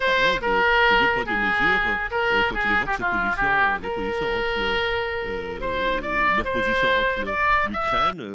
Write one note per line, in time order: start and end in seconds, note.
0.00 0.40 C5
0.41 1.25 A#4
1.25 2.10 G#4
2.10 2.53 A#4
2.54 2.85 G#4
2.86 2.96 G4
3.00 3.36 F4
3.36 3.78 G4
3.83 5.60 A#4
5.60 6.01 C5
6.01 6.44 D5
6.44 7.26 C5
7.26 7.68 D5
7.72 8.13 E5